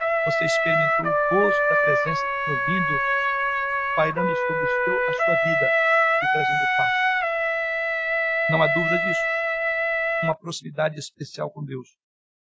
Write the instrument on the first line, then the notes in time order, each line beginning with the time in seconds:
trumpet
0.00 E5
1.04 D5
2.06 C#5
4.16 B4
5.18 E5
6.21 F#5
7.22 E5